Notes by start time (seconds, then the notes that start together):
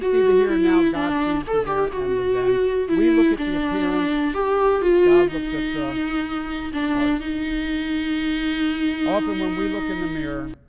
0.01 F#4
0.48 E4
0.94 D4
1.47 A4
1.66 G4
1.92 F#4
2.88 E4
3.38 D4
4.34 G4
4.81 F4
5.28 D#4
6.73 D4
7.20 D#4